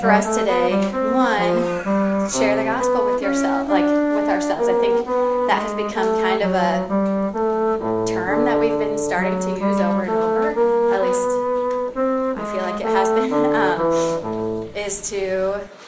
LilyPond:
\new Staff \with { instrumentName = "bassoon" } { \time 4/4 \tempo 4 = 131 g8 a8 b8 g8 c'4 f4 | g4 c4 b4 cis'4 | d'2 ais4 b4 | gis4 a4 fis4 g4 |
a4 a,4 d2 | fis4 g4 a4 ais4 | b2 c'4 gis4 | a4 d4 e4 a,4 | }